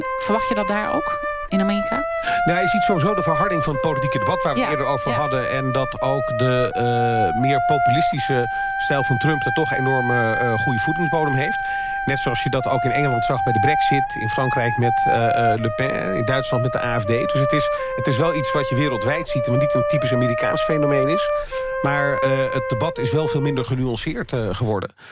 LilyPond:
\new Staff \with { instrumentName = "flute" } { \time 4/4 \tempo 4 = 81 c''4 d''4 e''4 f''4 | d''4 c''4 d''2 | dis''4 fis''4 f''4 g''4~ | g''1~ |
g''4 f''4 g''4 gis''4 | g''8 f''8 dis''2 d''4 | c''2 d''4 dis''4 | d''4 c''2 ais'4 | }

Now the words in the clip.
verwacht je dat daar ook? in Amerika? Nou, je ziet sowieso de verharding van het politieke debat waar we ja, eerder over ja. hadden. En dat ook de uh, meer populistische stijl van Trump er toch een enorme uh, goede voedingsbodem heeft. Net zoals je dat ook in Engeland zag bij de Brexit, in Frankrijk met uh, Le Pen, in Duitsland met de AFD. Dus het is, het is wel iets wat je wereldwijd ziet, maar niet een typisch Amerikaans fenomeen is. Maar uh, het debat is wel veel minder genuanceerd uh, geworden.